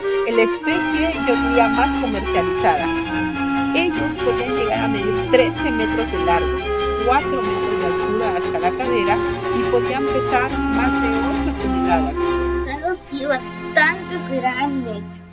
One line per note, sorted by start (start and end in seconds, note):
0.00 0.28 G4
0.31 0.58 F4
0.59 1.13 D#4
1.13 2.21 C#4
2.21 2.76 F#4
2.78 3.06 E4
3.06 3.31 D#4
3.31 3.86 C#4
3.86 4.14 D#4
4.15 4.42 F#4
4.44 4.72 G#4
4.73 4.98 C#4
4.98 5.25 F#4
5.25 5.52 E4
5.54 6.09 D#4
6.10 6.62 F#4
6.62 7.17 G#4
7.19 8.82 F#4
8.82 9.37 F4
9.39 9.94 F#4
9.94 10.48 G#4
10.48 11.58 C#4
11.61 12.12 C4
12.12 12.67 F4